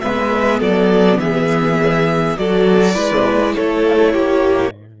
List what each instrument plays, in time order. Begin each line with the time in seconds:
0.00 cello G#3, viola B3, violin B4 E5
0.59 cello F#3, violin A4 D5
1.18 cello E3, violin G#4 E5
2.37 cello F#3, viola F#4, violin A4 D5
2.94 cello G#3, viola E4, violin B4
3.55 cello A3, violin A4 C#5
4.12 cello A#3, violin G4